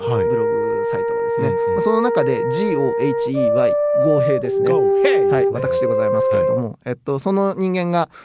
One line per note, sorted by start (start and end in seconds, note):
0.00 3.33 A#4
3.33 4.43 D5
4.43 5.54 G4
5.55 6.63 C5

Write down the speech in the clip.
はいブログサイトがですね。うんうんまあ、その中で GOHEY、合併ですね。Hey! はい、私でございますけれども、えっと、その人間が